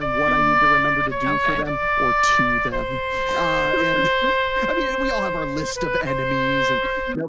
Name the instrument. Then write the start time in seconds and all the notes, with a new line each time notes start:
oboe
0.00 D5
1.10 C#5
1.66 D5
2.71 C5
5.75 B4
6.06 C5